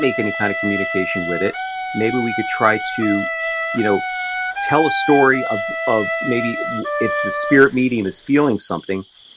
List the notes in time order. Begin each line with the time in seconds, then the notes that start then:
0.00 E5
1.53 F#5
3.01 E5
3.78 F#5
4.55 G5
5.32 E5
6.84 D5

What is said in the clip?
make any kind of communication with it, maybe we could try to, you know, tell a story of, of maybe if the spirit medium is feeling something,